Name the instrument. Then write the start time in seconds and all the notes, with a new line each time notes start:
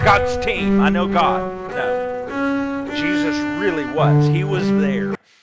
double bass
0.00 B3
0.57 G3
1.13 F#3
1.71 B3
2.29 C#4
2.88 D4
3.98 D3
4.56 G3